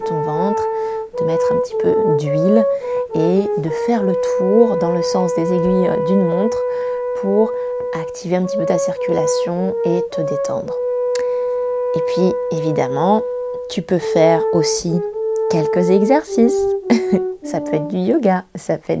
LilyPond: \new Staff \with { instrumentName = "horn" } { \time 4/4 \tempo 4 = 107 a'2 b'4 a'4 | cis''4 b'8 a'8 gis'8 ais'8 b'4~ | b'1~ | b'2. cis''4 |
b'4 ais'4 cis''4 b'4~ | b'1~ | b'4 a'4. gis'8 a'4~ | a'4 g'4 fis'4 d'4 | }